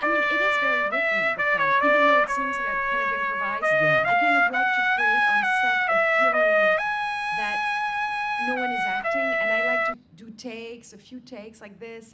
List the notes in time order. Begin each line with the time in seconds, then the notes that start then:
0.01 D5
0.91 E5
1.38 D5
1.58 C#5
1.80 D5
2.27 C#5
3.61 D#5
4.04 F5
4.52 F#5
4.97 G#5
5.43 F#5
5.87 E5
6.33 D#5
6.78 G#5
8.56 F#5
9.03 E5